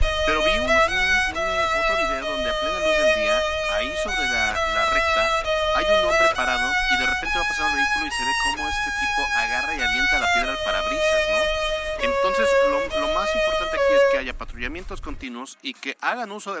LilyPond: \new Staff \with { instrumentName = "violin" } { \time 4/4 \tempo 4 = 135 dis''4. e''8 fis''4 e''4~ | e''4 dis''2.~ | dis''4~ dis''16 fis''4 e''4.~ e''16~ | e''16 dis''4. e''8 fis''4.~ fis''16~ |
fis''16 gis''2 ais''4 gis''8.~ | gis''2 fis''4 f''8 dis''8~ | dis''2. cis''4~ | cis''4 dis''2 cis''4 | }